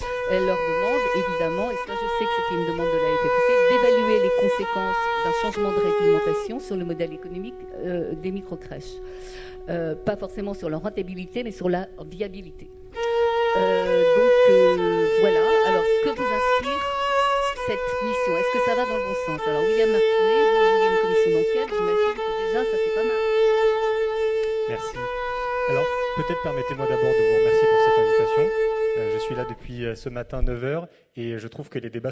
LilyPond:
\new Staff \with { instrumentName = "violin" } { \time 4/4 \tempo 4 = 65 b'2 ais'4 b'4~ | b'4 ais'4 gis'4 fis'4~ | fis'1~ | fis'2 ais'4 b'4 |
a'4. b'8 cis''4 b'4~ | b'4 a'2~ a'8 gis'8 | a'2. b'4~ | b'4 a'2. | }